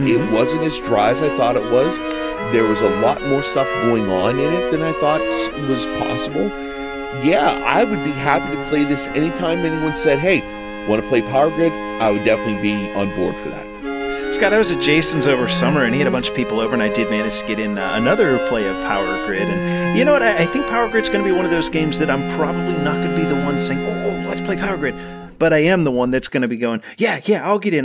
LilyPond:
<<
  \new Staff \with { instrumentName = "violin" } { \time 4/4 \tempo 4 = 76 b'4 cis''4 dis''4 e''4 | fis''8 e''8 dis''4 cis''4 dis''4 | f''1 | g''4 gis''2.~ |
gis''4. f''8 fis''8 gis''4.~ | gis''8 dis''2 f''4 fis''8~ | fis''8 gis''4 g''2 f''8~ | f''1 | }
  \new Staff \with { instrumentName = "violin" } { \time 4/4 fis'2~ fis'8 b'4. | cis''4 b'4 cis''4 gis'4~ | gis'1 | ais'4 c''2.~ |
c''4. gis'4 cis''4.~ | cis''8 c''2 cis''8 c''8 cis''8~ | cis''8 c''4 cis''4 c''8 ais'8 gis'8~ | gis'1 | }
  \new Staff \with { instrumentName = "viola" } { \time 4/4 dis'4 cis'4 dis'4 gis'4 | fis'2~ fis'8 e'8 dis'4 | cis'1~ | cis'4 dis'2.~ |
dis'4. cis'8 dis'8 f'8 fis'8 gis'8~ | gis'2.~ gis'8 cis'8 | dis'8 f'2 e'4 c'8~ | c'1 | }
  \new Staff \with { instrumentName = "cello" } { \time 4/4 b4 ais4 b8 ais8 gis4 | ais4 b4 ais4 c'4 | cis'2 cis4 cis'8 c'8 | ais4 gis2.~ |
gis4. cis'4 cis8 dis8 f8 | fis8 gis2 cis'4 ais8~ | ais8 f4 ais4 c'4 f8~ | f1 | }
>>